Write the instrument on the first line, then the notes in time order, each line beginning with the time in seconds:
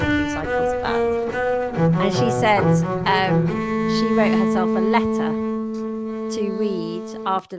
double bass
0.00 D4
0.44 B3
0.85 A#3
1.32 B3
1.76 E3
1.94 F#3
2.14 B2
2.61 E3
2.82 F#3
3.05 G#3
3.25 E3
3.48 A3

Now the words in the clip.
or three cycles of that. And she said um, she wrote herself a letter to read after